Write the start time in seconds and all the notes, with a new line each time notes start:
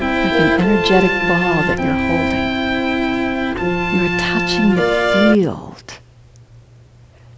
0.00 C4 E4 C5 G5
0.32 A#3
0.61 A3 F4 A5
0.90 G3
1.20 F3
1.77 C4 E4 G5
3.57 F3 F4 A5
4.75 A#3 D5 F5